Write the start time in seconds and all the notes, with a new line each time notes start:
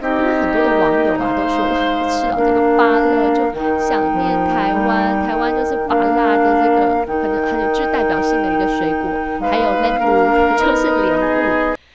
0.00 C4 D#4 G4 D#5
0.55 A#3
1.18 G#3 C5 F5
2.33 A#3 D4 A#4
3.52 D#3 D#4 G5
4.13 F3
4.72 G3
5.29 D#3
5.85 A#3 D4 F5
7.06 D#3 D#4 G5
9.38 G#3 B4 F5
9.99 A#3 D4 A#4
10.57 B3 D#4 D#5
11.20 G#4